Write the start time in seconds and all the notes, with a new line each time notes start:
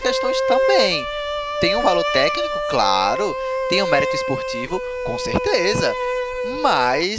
0.00 C5
0.90 D5
2.79 C5
4.68 B4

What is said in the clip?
questões também. Tem um valor técnico, claro. Tem um mérito esportivo, com certeza. Mas